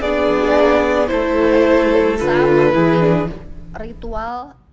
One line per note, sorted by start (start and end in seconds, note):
0.00 1.10 B3
0.00 1.07 D4
0.00 1.09 G#4
0.00 1.07 D5
1.07 2.20 A3
1.07 2.16 E4
1.07 2.74 A4
1.07 2.16 C5
2.20 2.74 D3
2.20 2.72 F4
2.20 3.29 B4
2.72 3.29 E3
2.72 3.00 E4
2.72 3.28 G#4
3.00 3.27 D4